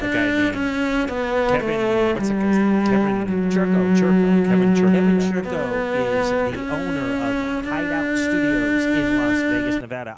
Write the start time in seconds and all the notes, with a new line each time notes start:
0.00 D4
0.54 C#4
1.08 B3
1.60 A3
2.18 G3
3.26 F#3
5.44 B3
6.55 C#4
7.64 D4